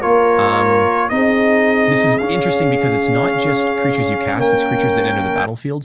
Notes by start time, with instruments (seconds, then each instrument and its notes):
0.00 tuba A#3, trombone F4, horn A#4, trumpet C#5
1.09 tuba C4, trombone D#4, horn G#4, trumpet D#5
2.17 tuba C#4, trombone C#4, trumpet F5
4.37 tuba A#3, horn A#4, trumpet G5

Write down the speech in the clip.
Um, this is interesting because it's not just creatures you cast; it's creatures that enter the battlefield.